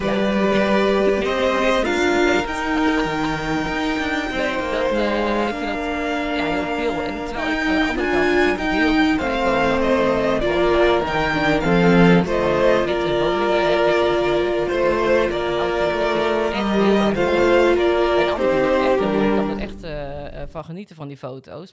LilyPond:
<<
  \new Staff \with { instrumentName = "violin" } { \time 4/4 \tempo 4 = 98 d''2 dis''4 f''4 | g''1 | f''1 | g''4 gis''4 g''4 f''4 |
dis''4 d''4 g''4 f''4 | dis''4 d''2. | c''4 d''2 dis''4 | f''4 d''4 c''4 ais'4 | }
  \new Staff \with { instrumentName = "violin" } { \time 4/4 b'2 c''4 ais'4~ | ais'2. c''4~ | c''4 ais'2.~ | ais'2. c''4~ |
c''4 ais'2 a'4 | c''4 ais'2. | c''4 ais'2. | c''4 ais'4 g'2 | }
  \new Staff \with { instrumentName = "viola" } { \time 4/4 g'2. f'4 | dis'1~ | dis'4 d'2. | dis'4 f'4 dis'4 c'4~ |
c'4 f'4 dis'8 d'8 c'4 | f'1~ | f'2. g'4 | f'2 dis'4 d'4 | }
  \new Staff \with { instrumentName = "cello" } { \time 4/4 g2 c'4 d'4 | dis'4 dis4 dis'8 d'8 c'8 ais8 | gis4 ais2. | dis'4 d'4 dis'4 a4~ |
a4 ais4 dis4 f4 | a4 ais2. | a4 ais4 a4 g4 | a4 ais4 c'4 g4 | }
>>